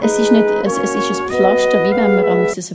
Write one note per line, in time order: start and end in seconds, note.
0.00 0.61 G#3
0.00 0.65 D#4
0.00 0.62 G#4
0.00 0.65 B4
0.61 1.24 A#3
0.61 1.28 C#4
0.61 1.90 F#4
0.61 1.29 C#5
1.28 2.53 B3
1.28 1.94 B3
1.28 1.91 D#5
1.91 2.53 G#3
1.91 2.53 G#4
1.91 2.23 F5
2.23 2.53 E5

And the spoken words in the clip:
es ist nicht, es, es ist ein Pflaster, wie wenn man es